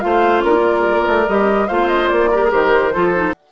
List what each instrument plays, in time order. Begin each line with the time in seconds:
0.00 bassoon A3, clarinet F4, oboe C5, flute F5
0.43 bassoon A#3, oboe A#4, flute D5
1.07 bassoon A3
1.28 bassoon G3, clarinet G4, flute D#5
1.67 bassoon A3, clarinet F4, oboe C5, flute F5
1.87 flute D#5
2.08 bassoon A#3, flute D5
2.31 clarinet G4, oboe A#4
2.43 clarinet G#4
2.50 bassoon D#3, clarinet G4, flute C5
2.93 bassoon F3, clarinet F4, oboe A4
3.14 clarinet D#4